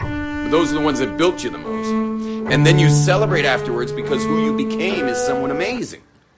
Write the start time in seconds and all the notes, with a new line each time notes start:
0.02 D4
1.64 A3
2.49 D3
3.31 G#3
4.08 A3
4.95 B3